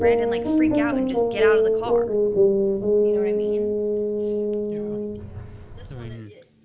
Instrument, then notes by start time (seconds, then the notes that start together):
tuba
0.00 A#3
0.45 D#4
0.70 D4
0.90 C4
1.14 A#3
1.37 A3
1.86 A#3
2.07 G#3
2.35 G3
2.81 G#3